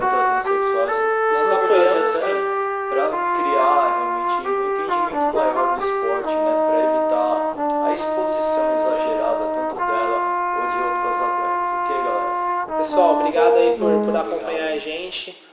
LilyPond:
\new Staff \with { instrumentName = "trombone" } { \time 4/4 \tempo 4 = 135 fis'4 g'4 a'2~ | a'4 g'2 f'4~ | f'2 g'4 f'8 d'8 | dis'8 f'8 g'4 dis'2~ |
dis'4 d'4 dis'2~ | dis'2 f'2~ | f'1~ | f'8 dis'8 d'4 ais4 gis4 | }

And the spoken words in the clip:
contra transexuais. Isso na verdade até sim. para criar realmente um entendimento maior do esporte, né? Para evitar a exposição exagerada tanto dela ou de outras atletas. Ok, galera? Pessoal, obrigado aí por, por Obrigado. acompanhar a gente.